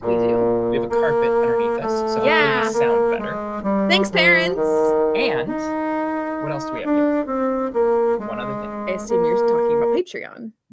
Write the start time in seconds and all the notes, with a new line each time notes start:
0.02 A#2
0.89 A#3
1.81 A3
2.73 A#3
3.17 G#3
3.62 G3
4.12 F3
4.55 D#3
5.45 D#4
6.84 D4
7.26 C4
7.73 A#3
8.18 G#3
9.08 A#3